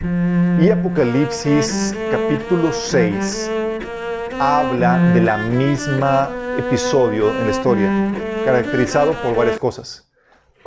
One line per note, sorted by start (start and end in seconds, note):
0.02 0.96 F3
0.96 1.44 A#3
1.44 1.68 A3
1.70 1.93 G3
1.93 2.40 A3
2.40 2.88 A#3
2.91 3.11 F3
3.11 3.32 G3
3.32 3.80 A3
3.83 4.31 A#3
4.31 4.78 C4
4.78 5.26 F3
5.26 5.50 F4
5.54 5.77 E4
5.77 6.01 D4
6.02 6.24 C4
6.24 7.20 B3
7.22 7.66 C4
7.66 8.14 G3
8.18 8.64 A3
8.64 8.88 D4
8.90 9.12 C4
9.12 9.34 A#3
9.34 9.58 A3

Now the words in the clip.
y Apocalipsis capítulo 6 habla de la misma episodio en la historia, caracterizado por varias cosas.